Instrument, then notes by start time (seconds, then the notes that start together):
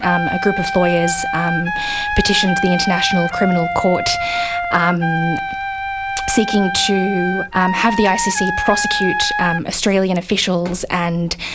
trumpet
0.00 G5
1.64 G#5
2.47 G5
3.31 F5
5.00 G5
7.51 A#5
8.34 G#5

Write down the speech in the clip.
Um, a group of lawyers petitioned the International Criminal Court seeking to um, have the ICC prosecute um, Australian officials and